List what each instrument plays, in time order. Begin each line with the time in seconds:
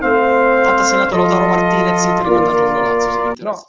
0.00 tuba A3, trombone C4, flute C5, trumpet F5
1.11 tuba F3, trombone F4, flute A4, trumpet D#5
2.24 tuba A#3, flute A#4, trumpet D5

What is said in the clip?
Vabbè. Tanto ha segnato Lautaro Martinez Inter in Sì, vantaggio sì, con la. Lazio, se vi No, interessa.